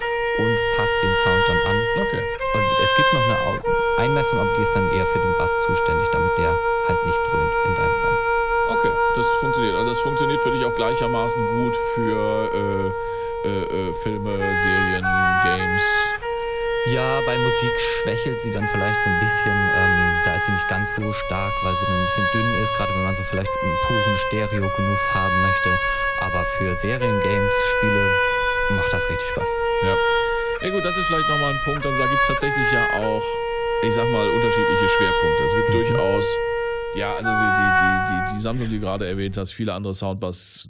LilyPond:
\new Staff \with { instrumentName = "oboe" } { \time 4/4 \tempo 4 = 50 ais'2 c''4 ais'4~ | ais'1~ | ais'1 | gis'8 fis'8 gis'8 ais'2 gis'8~ |
gis'4. cis''2 c''8~ | c''8 cis''2 b'4.~ | b'8 ais'4 dis''4 cis''8 gis'8 ais'8~ | ais'2. fis'4 | }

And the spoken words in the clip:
und passt den Sound dann an. Okay. Es gibt noch eine Einmessung, aber die ist dann eher für den Bass zuständig, damit der halt nicht dröhnt in deinem Raum. Okay, das funktioniert. Und das funktioniert für dich auch gleichermaßen gut für äh, äh, äh Filme, Serien, Games. Ja, bei Musik schwächelt sie dann vielleicht so ein bisschen. Ähm, da ist sie nicht ganz so stark, weil sie dann ein bisschen dünn ist, gerade wenn man so vielleicht einen puren Stereo-Genuss haben möchte. Aber für Serien, Games, Spiele macht das richtig Spaß. Ja. Ja gut, das ist vielleicht nochmal ein Punkt. Also da gibt es tatsächlich ja auch, ich sag mal, unterschiedliche Schwerpunkte. Es gibt mhm. durchaus ja, also die, die, die, die Samsung, die du gerade erwähnt hast, viele andere Soundbars,